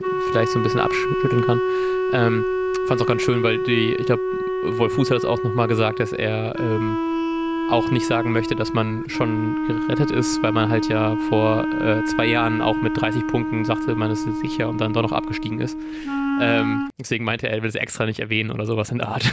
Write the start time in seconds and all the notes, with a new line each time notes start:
0.00 F#4
6.53 E4
9.09 D#4
16.04 C#4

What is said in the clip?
vielleicht so ein bisschen abschütteln kann. Ähm, Fand es auch ganz schön, weil die, ich glaube, Wolf Fuß hat es auch nochmal gesagt, dass er ähm, auch nicht sagen möchte, dass man schon gerettet ist, weil man halt ja vor äh, zwei Jahren auch mit 30 Punkten sagte, man ist sicher und dann doch noch abgestiegen ist. Ähm, deswegen meinte er, er will es extra nicht erwähnen oder sowas in der Art.